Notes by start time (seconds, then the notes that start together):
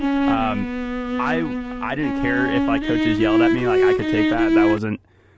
0.00 C#4
0.38 B3
2.02 C#4
2.81 D#4
3.18 E4
3.58 F#4
4.00 D#4
4.36 E4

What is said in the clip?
Um, I I didn't care if like coaches yelled at me, like I could take that. That wasn't,